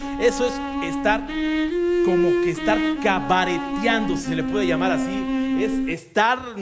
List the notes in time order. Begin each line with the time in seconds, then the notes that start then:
0.00 C#4
1.28 D#4
1.69 F4
2.56 D#4
2.95 C#4
4.23 C4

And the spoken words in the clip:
Eso es estar como que estar cabareteando, si se le puede llamar así, es estar...